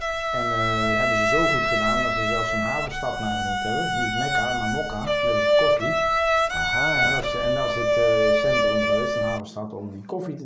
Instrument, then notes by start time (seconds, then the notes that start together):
violin
0.00 E5
2.89 F#5
5.06 D5
5.80 E5
6.49 F#5
7.22 D5